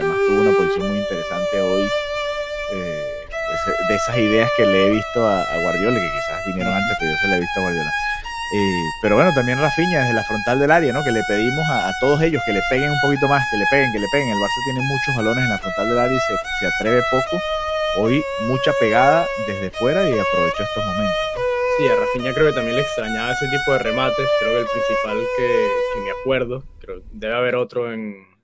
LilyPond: \new Staff \with { instrumentName = "violin" } { \time 4/4 \tempo 4 = 73 g'4 d''2. | e''4 d''4 e''2 | f''8 g''8 gis''4 ais''4 gis''4~ | gis''4 fis''2 f''8 fis''8 |
gis''4 ais''4 gis''8 fis''8 e''4 | fis''8 e''8 dis''4 cis''2 | dis''8 cis''8 dis''4 b'4 dis''4 | fis''4 d''4 cis''8 b'4. | }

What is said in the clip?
además tuvo una posición muy interesante hoy. Eh, de esas ideas que le he visto a, Guardiola, que quizás vinieron antes, pero yo se le he visto a Guardiola. Eh, pero bueno, también Rafinha desde la frontal del área, ¿no? Que le pedimos a, todos ellos que le peguen un poquito más, que le peguen, que le peguen. El Barça tiene muchos balones en la frontal del área y se, se atreve poco. Hoy mucha pegada desde fuera y aprovechó estos momentos, ¿no? Sí, a Rafinha creo que también le extrañaba ese tipo de remates. Creo que el principal que, que me acuerdo, creo debe haber otro en,